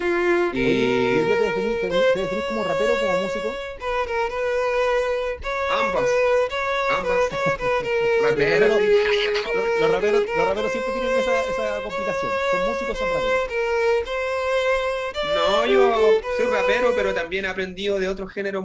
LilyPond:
\new Staff \with { instrumentName = "violin" } { \time 4/4 \tempo 4 = 111 f'4 ais'2~ ais'8 c''8 | cis''2. b'8 ais'8 | b'2 cis''4 b'4 | cis''4 b'8 cis''8 b'8 ais'4 gis'8~ |
gis'4. ais'4 gis'8 ais'8 c''8~ | c''2 cis''2 | c''4 ais'4 c''2 | d''4 g'8 a'8 b'2 | }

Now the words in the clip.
Y... Oye, ¿y te, definí, te, ¿Te definís como rapero o como músico? Ambas. Ambas. Raperos, sí. Los, los, raperos, los raperos siempre tienen esa, esa complicación. ¿Son músicos o son raperos? No, yo soy rapero, pero también he aprendido de otros géneros